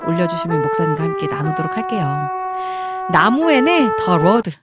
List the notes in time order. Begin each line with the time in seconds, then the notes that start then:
0.00 E4
0.48 A4
0.98 G4
1.43 F#4
3.41 A4